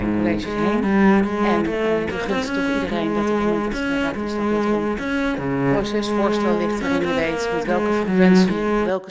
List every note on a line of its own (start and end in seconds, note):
0.00 0.41 G#2
0.44 0.83 G#3
0.83 1.24 G3
1.24 1.65 G#3
1.66 2.07 A3
2.10 2.29 A#3
2.29 2.45 C4
2.45 2.87 C#4
2.89 3.71 G#3
3.73 4.14 C#4
4.15 4.97 G#3
4.98 5.37 C#4
5.37 5.79 C#3
5.79 6.81 G#3
6.81 7.01 C#4
7.04 7.23 C4
7.23 7.65 A#3
7.66 8.06 G#3
8.06 8.48 F#3
8.49 8.90 G#3